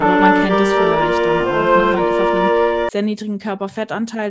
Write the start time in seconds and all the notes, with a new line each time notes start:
0.00 F#3 D4 A4 D5
0.47 G3 G4 A#4
0.74 A3
0.97 A#3 F4
1.45 A3 C5
1.94 A#3 A#4 D5